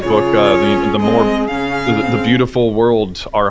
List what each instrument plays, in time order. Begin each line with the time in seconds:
0.00 cello C#3, viola F4, saxophone G#4, violin C#5
0.52 cello C#4
0.99 cello G#3, viola C4, violin D#5
1.47 cello C#3, viola C#4, violin F5
1.99 viola C4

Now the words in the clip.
book, uh, the the more the, the beautiful world our